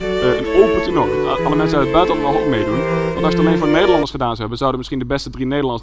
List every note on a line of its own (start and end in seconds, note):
0.00 0.21 F#3
0.00 0.42 F#4
0.00 1.35 A4
0.00 0.42 D5
0.22 0.45 G#3
0.42 0.91 A3
0.42 0.88 E4
0.42 0.88 C#5
0.88 1.36 D3
0.88 1.35 F#4
0.88 1.78 B4
1.35 1.82 E3
1.35 2.49 E4
1.35 1.78 G#4
1.78 2.70 A3
1.78 2.68 A4
1.78 3.59 C5
2.50 2.67 F4
2.67 3.15 E3
2.67 3.12 G4
2.67 3.16 A#4
3.16 3.62 F3
3.16 4.03 F4
3.16 3.61 A4
3.59 4.03 A#3
3.59 4.03 A#4
3.59 4.03 D5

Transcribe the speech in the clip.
uh, een open toernooi. Alle mensen uit het buitenland mogen ook meedoen. Want als het alleen voor Nederlanders gedaan zou hebben, zouden misschien de beste drie Nederlanders